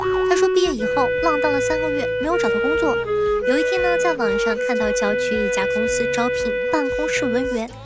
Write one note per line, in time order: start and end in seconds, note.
0.00 0.74 F#4
0.78 2.29 B4
2.29 3.05 A#4
3.05 3.41 G#4
3.41 4.17 B4
4.18 4.56 A#4
4.56 7.59 B4